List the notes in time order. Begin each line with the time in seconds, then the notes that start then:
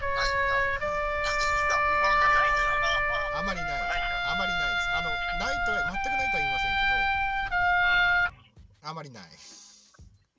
0.00 C#5
0.80 D5
3.55 F5
5.93 G5
7.50 F5